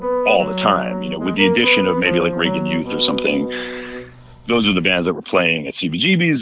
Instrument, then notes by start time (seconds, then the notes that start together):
bassoon
0.00 B3
0.37 F#3
1.18 G#3
1.37 A#3
1.61 B3
2.03 F3
2.42 F#3
2.82 B2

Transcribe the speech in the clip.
all the time. You know, with the addition of maybe like Reagan Youth or something. Those are the bands that were playing at CBGBs.